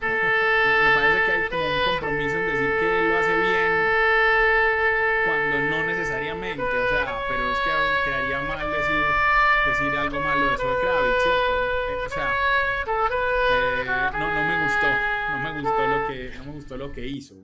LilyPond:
\new Staff \with { instrumentName = "oboe" } { \time 4/4 \tempo 4 = 119 a'2. b'4 | a'1~ | a'1~ | a'4 b'4 cis''2~ |
cis''4 d''2. | cis''4 b'2. | cis''4. a'8 b'4. fis'8 | gis'2. a'4 | }